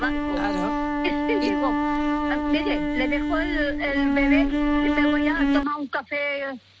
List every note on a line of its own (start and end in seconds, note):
0.00 3.93 D4
3.93 4.50 C#4
4.51 5.36 D4
5.36 5.63 C#4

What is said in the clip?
banco. Claro. Y digo, eh, mire, le dejo el, el bebé y me voy a tomar un café